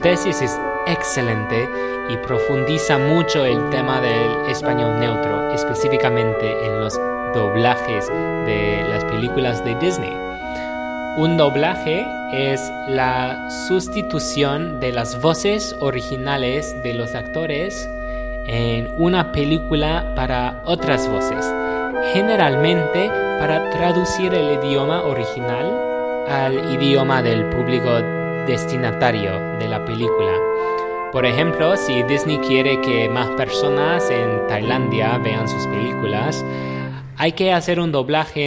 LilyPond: <<
  \new Staff \with { instrumentName = "trumpet" } { \time 4/4 \tempo 4 = 52 d''2 e''4 d''4 | fis''4 e''4 d''4 e''4 | fis''1 | dis''1~ |
dis''2 e''8 fis''8 g''8 fis''8 | g''8 a''8 fis''2 e''4~ | e''2 c''4 d''4 | e''4 d''4 c''2 | }
  \new Staff \with { instrumentName = "horn" } { \time 4/4 a'4 b'4 cis''4 a'4 | d''4 cis''4 b'2 | ais'4 b'2.~ | b'1~ |
b'2 g'8 a'8 b'4~ | b'4 c''4 b'2~ | b'2 a'4 g'4~ | g'4. f'8 e'2 | }
  \new Staff \with { instrumentName = "trombone" } { \time 4/4 fis'4. g'4 a'8 fis'4 | a'4. g'8 fis'4 gis'4 | cis'4 dis'2. | fis'1~ |
fis'2 e'4 dis'4 | e'2 dis'4 gis'4~ | gis'2 e'8 f'8 e'8 d'8 | c'4 b4 g2 | }
  \new Staff \with { instrumentName = "tuba" } { \time 4/4 d'8 cis'8 b4 a4 d4 | d'4 a4 b4 e4 | fis4 b2.~ | b1~ |
b2 c'4 b8 a8 | g4 a4 b4 e4~ | e2 a4 b4 | c'4 g4 c2 | }
>>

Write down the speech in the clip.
tesis es excelente y profundiza mucho el tema del español neutro, específicamente en los doblajes de las películas de Disney. Un doblaje es la sustitución de las voces originales de los actores en una película para otras voces generalmente para traducir el idioma original al idioma del público destinatario de la película. Por ejemplo, si Disney quiere que más personas en Tailandia vean sus películas, hay que hacer un doblaje